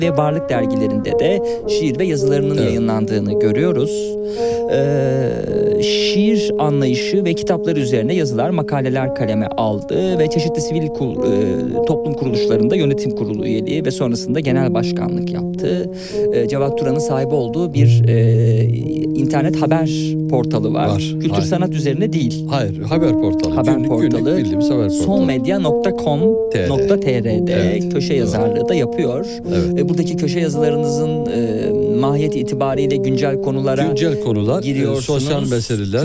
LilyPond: \new Staff \with { instrumentName = "tuba" } { \time 4/4 \tempo 4 = 55 cis'8 c'8 ais8 gis8 g4 gis4 | ais4 gis2.~ | gis16 cis'4 ais4 b8 ais8 gis8.~ | gis16 fis4 f4 fis8 gis8 ais8.~ |
ais16 ais,4 dis2~ dis8.~ | dis4 dis'4. d'8 c'8 ais8 | a8 g8 f4 ais4 f4 | ais4 gis4 g4 gis4 | }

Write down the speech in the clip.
ve Varlık dergilerinde de şiir ve yazılarının Evet. yayınlandığını görüyoruz. Ee, şiir anlayışı ve kitapları üzerine yazılar, makaleler kaleme aldı ve çeşitli sivil kul- e, toplum kuruluşlarında yönetim kurulu üyeliği ve sonrasında genel başkanlık yaptı. E, Cevat Turan'ın sahibi olduğu bir e, internet haber portalı var. Var, Kültür var. sanat üzerine değil. hayır haber portalı. Haber günlük, portalı, Günlük bildiğimiz haber portalı. sonmedya.com.tr'de Evet, köşe doğru. yazarlığı da yapıyor. Evet. E, buradaki köşe yazılarınızın e, mahiyeti itibariyle güncel konulara Güncel konular, e, giriyorsunuz. sosyal meseleler.